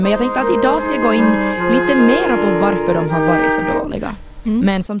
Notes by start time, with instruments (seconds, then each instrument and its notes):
0.00 bassoon G#3, clarinet G#3, oboe D#4, flute C5
0.40 bassoon A#3
0.78 bassoon G#3, clarinet D#4, oboe G#4
1.16 bassoon G3
1.56 bassoon F3, clarinet F4
1.95 bassoon D#3
2.30 bassoon D3, flute A#4
3.08 bassoon D#3, clarinet D#4, oboe G4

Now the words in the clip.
Men jag tänkte att idag ska jag gå in lite mera på varför de har varit så dåliga. Mm. Men som